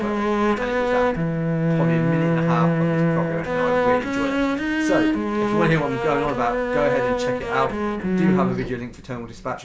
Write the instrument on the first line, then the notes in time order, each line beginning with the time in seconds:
cello
0.00 G#3
0.57 B3
1.15 E3
3.44 B3
4.03 C#4
4.58 D#4
5.14 G#3
5.72 A#3
6.30 B3
7.41 A#3
7.70 G#3
8.02 F#3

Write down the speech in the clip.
heard, and it was that probably a minute and a half of this program, and I really enjoyed it. So if you want to hear what I'm going on about, go ahead and check it out. I do have a video link for Terminal Dispatch